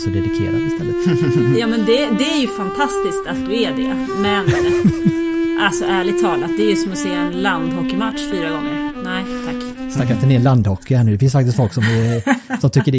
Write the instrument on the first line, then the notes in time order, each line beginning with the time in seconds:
viola
0.00 E4
0.80 F4
1.61 D4
2.44 G4
3.25 C4
4.07 G4
4.44 F4
4.87 E4
5.69 F4
6.46 E4
6.92 D4
7.31 C4
8.12 D4
8.93 B3
9.75 C4